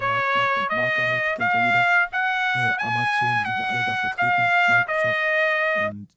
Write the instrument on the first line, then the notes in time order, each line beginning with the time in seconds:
trumpet
0.00 C#5
0.68 D#5
1.40 F5
2.12 F#5
2.78 G#5
3.44 F#5
4.17 F5
4.87 D#5